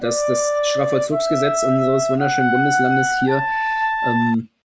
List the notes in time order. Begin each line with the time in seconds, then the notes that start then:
0.00 D5
1.10 E5
2.18 F#5
3.27 A5